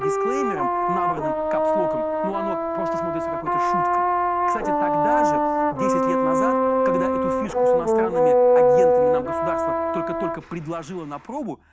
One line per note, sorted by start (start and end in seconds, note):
0.00 0.58 G4
0.58 1.15 F4
1.19 2.32 D#4
2.32 3.45 E4
3.45 4.60 F4
4.62 5.74 D4
5.74 7.48 C4
7.53 7.81 B3
7.81 8.09 A3
8.09 9.24 B3
9.24 10.40 E4